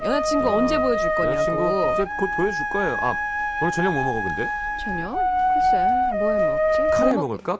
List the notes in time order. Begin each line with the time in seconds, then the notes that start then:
0.00 D#5
2.04 G#5
5.09 F#5
6.11 D#5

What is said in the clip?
여자친구 아, 언제 보여줄 거냐고. 여자친구 이제 곧 보여줄 거예요. 아, 오늘 저녁 뭐 먹어, 근데? 저녁? 글쎄 뭐해 먹지? 카레 뭐 먹- 먹을까?